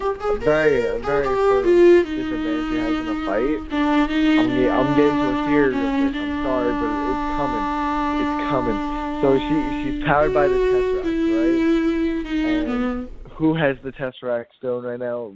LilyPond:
\new Staff \with { instrumentName = "viola" } { \time 4/4 \tempo 4 = 147 g'8 gis'8 ais'4. gis'8 g'4 | f'4 dis'2.~ | dis'4 d'4 dis'4 d'4~ | d'2 cis'4 d'4~ |
d'1~ | d'1~ | d'4 fis'2 e'4~ | e'2 dis'4 b4 | }